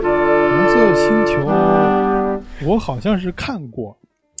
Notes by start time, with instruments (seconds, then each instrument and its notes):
0.00 bassoon D3, clarinet F4, oboe A4, flute D5
1.44 bassoon G3, clarinet B3, oboe D4, flute G4